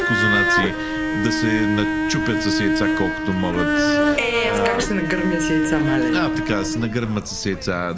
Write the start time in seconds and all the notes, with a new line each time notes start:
0.00 F4
0.66 D#4
3.55 D4
4.15 A#3
4.84 D#4